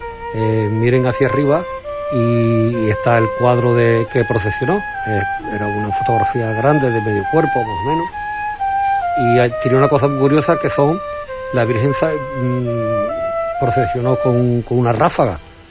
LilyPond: \new Staff \with { instrumentName = "flute" } { \time 4/4 \tempo 4 = 133 ais'2 c''2 | d''2 c''2~ | c''4 gis''2 g''4 | gis''4 g''4 gis''2 |
g''4 ais''4 gis''4 g''4 | f''4 dis''4 d''2~ | d''4 c''2. | d''4 e''4 f''4 d''4 | }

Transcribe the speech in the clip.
eh, miren hacia arriba y, está el cuadro de que procesionó. Eh, era una fotografía grande de medio cuerpo, más o menos. Y tiene una cosa muy curiosa que son la Virgen mm, procesionó con, con, una ráfaga